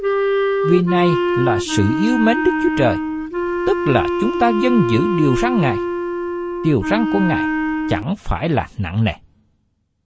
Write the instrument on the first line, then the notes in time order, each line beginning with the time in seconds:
clarinet
0.00 G4
0.84 F4
1.65 D#4
3.30 F4
6.79 D#4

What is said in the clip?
Vì này là sự yêu mến Đức Chúa Trời, tức là chúng ta dân giữ điều răn Ngài. Điều răn của Ngài chẳng phải là nặng nề.